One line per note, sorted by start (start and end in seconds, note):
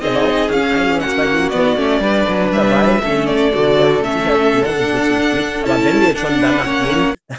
0.00 0.49 C4
0.00 0.51 D#4
0.00 1.01 G#4
0.00 0.50 D#5
0.49 0.99 C#4
0.49 1.52 C#4
0.49 0.99 F5
0.99 1.52 A#3
0.99 2.02 F#4
0.99 1.49 F#5
1.49 1.76 B3
1.49 2.49 D5
1.76 1.99 A3
1.76 2.01 C#4
1.99 2.24 G3
1.99 3.01 D4
1.99 3.01 B4
2.28 2.51 F#3
2.51 3.01 G3
2.51 3.26 E5
3.01 3.53 A3
3.01 3.52 C#4
3.01 6.38 A4
3.26 4.01 D5
3.52 4.00 D3
3.52 4.02 F#4
4.00 4.63 A3
4.00 4.65 C#4
4.00 4.64 E5
4.64 5.64 D4
4.64 5.60 D4
4.64 5.64 F#5
5.60 6.10 C#4
5.60 6.12 E4
5.60 6.14 A5
6.12 6.62 D4
6.12 6.63 D4
6.12 7.14 F#5
6.40 6.64 B4
6.63 7.15 A#3
6.63 7.13 C#4
6.63 7.14 C#5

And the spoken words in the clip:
der war auch an ein oder zwei Gegentoren äh, mit dabei und äh, der hat mit Sicherheit genauso Grütze gespielt. Aber wenn wir jetzt schon danach gehen,